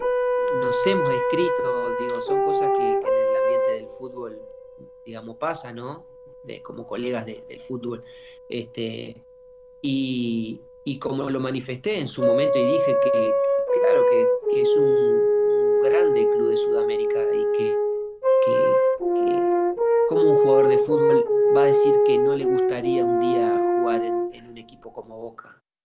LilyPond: \new Staff \with { instrumentName = "horn" } { \time 4/4 \tempo 4 = 79 b'2. g'4 | c''4 b'2.~ | b'1~ | b'1 |
cis''2 b'4 gis'4~ | gis'1 | c''4 f'4 ais'8 gis'4 ais'8 | gis'4. fis'8 f'2 | }